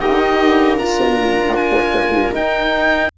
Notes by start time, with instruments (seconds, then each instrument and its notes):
0.00 cello D#4, horn G4, viola A#4, oboe D#5
0.78 cello D4, horn F4, oboe A#5
1.56 oboe G#5
2.32 horn D#4, cello D#4, oboe G5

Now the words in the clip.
عاص هفوته